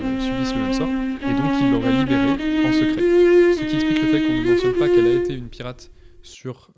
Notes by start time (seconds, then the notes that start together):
0.00 C4
1.21 C#4
1.80 C4
2.07 C#4
2.38 D#4
2.97 F4
3.56 D#4
4.44 F4
4.59 F#4
4.74 F4